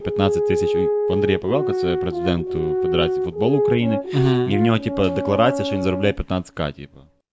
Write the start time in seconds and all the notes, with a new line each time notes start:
0.00 G#4
1.42 F#4
2.11 F4
2.36 F#4
3.32 G#4
3.79 C#4
4.04 F#4
4.49 F4
4.74 C#4